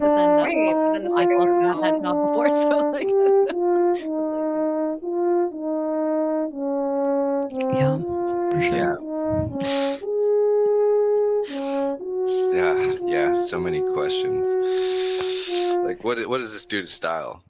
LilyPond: \new Staff \with { instrumentName = "horn" } { \time 4/4 \tempo 4 = 120 d'4 dis'4 f'4. dis'8 | d'2 g'4 f'4 | dis'2 f'4 dis'4~ | dis'4 cis'2 c'4 |
f'2 dis'4 cis'4 | gis'2. cis'4 | fis'2 f'4 fis'4~ | fis'2. f'4 | }